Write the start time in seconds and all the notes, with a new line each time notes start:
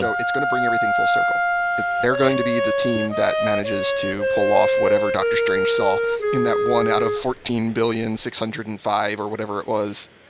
0.00 F5
2.09 C#5
3.09 D#5
3.63 C#5
4.18 C5
5.18 A#4
6.19 G#4